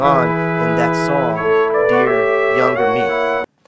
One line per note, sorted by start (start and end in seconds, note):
0.00 1.39 E3
0.00 1.88 E4
0.00 1.38 G#4
0.00 1.35 B4
1.35 2.75 A3
1.35 1.73 A4
1.35 1.69 C#5
1.73 2.07 B4
1.73 2.06 D5
1.91 2.06 F#4
2.06 2.75 G4
2.06 3.44 C#5
2.06 2.75 E5
2.75 3.44 A#3
2.75 3.08 F#4
2.75 3.44 F#5
3.08 3.43 E4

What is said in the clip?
on in that song, Dear Younger Me.